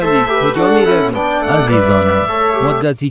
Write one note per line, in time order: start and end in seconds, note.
0.00 0.54 A3
0.00 0.28 A4
0.00 0.28 C5
0.00 0.54 E5
0.28 0.54 G4
0.28 0.56 B4
0.54 0.84 D4
0.54 0.82 F#4
0.54 1.12 A4
0.54 1.11 F#5
0.84 1.12 C#4
0.84 1.12 E4
1.12 1.39 B3
1.12 1.68 D4
1.12 2.27 D5
1.12 1.42 G5
1.39 1.67 A3
1.39 1.70 F#5
1.68 2.27 G3
1.68 2.25 B4
1.68 2.82 E5
2.27 2.82 A3
2.27 2.53 A4
2.27 2.82 C#5
2.53 2.81 G4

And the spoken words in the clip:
علی کجا می روی؟ عزیزانم مدتی